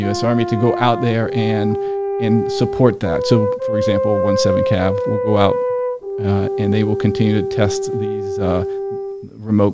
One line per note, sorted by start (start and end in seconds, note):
0.00 1.17 F4
1.20 3.00 G4
3.02 3.58 B4
3.58 4.78 C5
4.78 5.98 B4
6.01 9.29 G4